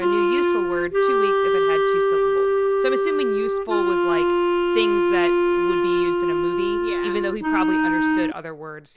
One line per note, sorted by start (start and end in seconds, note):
0.00 0.91 F4
0.91 3.68 G4
3.68 7.37 F4
7.40 8.32 D#4